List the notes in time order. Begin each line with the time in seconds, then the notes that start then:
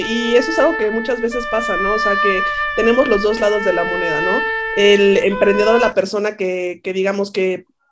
0.00 A4
1.30 D5
3.28 A4
5.30 B4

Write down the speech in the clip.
Y eso es algo que muchas veces pasa, ¿no? O sea, que tenemos los dos lados de la moneda, ¿no? El emprendedor, la persona que, que digamos que